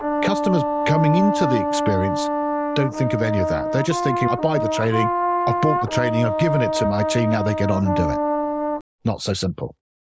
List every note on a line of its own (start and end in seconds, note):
0.00 2.92 D4
2.92 3.89 D#4
3.89 4.38 F4
4.38 4.87 D#4
4.87 5.86 F4
5.86 7.82 D#4
7.82 8.81 D4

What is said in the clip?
customers coming into the experience don't think of any of that. They're just thinking, I buy the training. I've bought the training. I've given it to my team. Now they get on and do it. Not so simple.